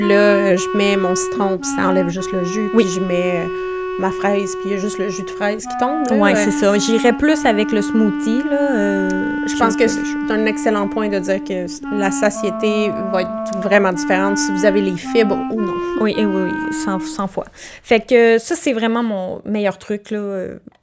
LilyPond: \new Staff \with { instrumentName = "clarinet" } { \time 4/4 \tempo 4 = 112 f'4 fis'2 cis'4 | fis'1~ | fis'2~ fis'8 b4 d'8~ | d'8 cis'4 d'2~ d'8~ |
d'1~ | d'2 cis'4 a4~ | a2 d'2 | c'4 f'4 dis'2 | }